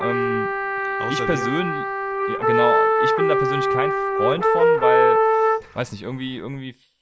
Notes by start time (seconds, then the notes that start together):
0.00 G4
2.42 A4
3.17 G4
4.41 A4
4.58 A#4
4.80 A4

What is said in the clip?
Ähm, ich persönlich, ja genau, ich bin da persönlich kein Freund von, weil, weiß nicht, irgendwie, irgendwie